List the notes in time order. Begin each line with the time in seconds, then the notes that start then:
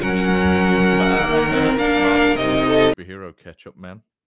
0.00 F#3 C#4 A#4 F#5
1.18 D#3 A#3
1.51 C4
1.76 A#3 D4 F5
2.35 C3 D#4 D#5
2.67 A4